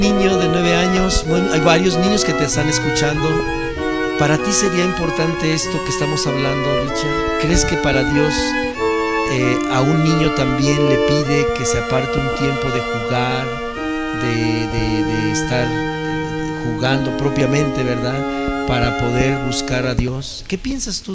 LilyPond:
<<
  \new Staff \with { instrumentName = "violin" } { \time 4/4 \tempo 4 = 96 dis''4 e''4 fis''4 dis''8 e''8 | fis''4 gis''4 fis''4 gis''4~ | gis''4 ais''4 d''4 e''4 | fis''4 gis''4 a''4 f''4~ |
f''4 d''4 f''2~ | f''2 g''2~ | g''2. dis''4~ | dis''4 f''2. | }
  \new Staff \with { instrumentName = "viola" } { \time 4/4 fis'4 b'4 fis'2 | b'8 ais'8 gis'8 ais'4. dis''4 | cis''2 b'4 a'4~ | a'4 b'4 cis''4 d''4~ |
d''4 a'4 d''2~ | d''2 dis''4 ais'4~ | ais'2. gis'4~ | gis'1 | }
  \new Staff \with { instrumentName = "clarinet" } { \time 4/4 b2 cis'4 b8 cis'8 | dis'4 e'4 fis'2 | f'4 fis'2 e'4 | d'2 e'4 f'8 g'8 |
a'4 f'4 ais'2~ | ais'2. dis'4~ | dis'1~ | dis'4 cis'2. | }
  \new Staff \with { instrumentName = "tuba" } { \time 4/4 b8 ais8 gis4 ais4 b4 | b,4 cis4 dis'4 b4 | cis'4 fis4 b4 cis'4 | d'4 b4 a4 d'4~ |
d'2 ais2~ | ais2 dis'2 | dis2. c'4~ | c'4 cis'2. | }
>>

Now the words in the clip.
niño de nueve años, hay varios niños que te están escuchando. ¿Para ti sería importante esto que estamos hablando, Richard? ¿Crees que para Dios eh, a un niño también le pide que se aparte un tiempo de jugar, de, de- estar eh, jugando propiamente, ¿verdad? Para poder buscar a Dios. ¿Qué piensas tú